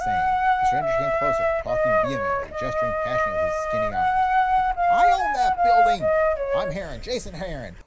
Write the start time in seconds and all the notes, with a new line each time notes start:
0.00 F#5
0.80 E5
1.66 D#5
2.03 C#5
2.51 D#5
3.91 F#5
4.75 F5
5.17 G#5
5.35 F#5
5.56 F5
5.99 D#5
6.36 C#5